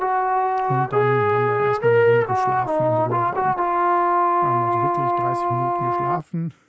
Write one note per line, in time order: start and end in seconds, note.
0.00 0.88 F#4
0.92 1.80 G#4
1.81 2.25 A#4
2.27 2.66 F#4
2.66 3.10 D#4
3.11 3.33 F4
3.35 3.57 F#4
3.57 6.20 F4